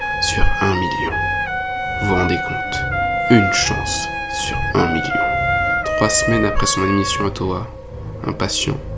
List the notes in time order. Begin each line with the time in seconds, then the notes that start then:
0.00 G#5
0.73 A#5
1.10 G#5
1.46 F#5
2.91 F5
3.63 G#5
4.76 F#5
5.10 F5
5.83 D#5
6.55 C#5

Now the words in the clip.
sur un million. Vous vous rendez compte? Une chance sur un million. Trois semaines après son admission à Toa, un patient,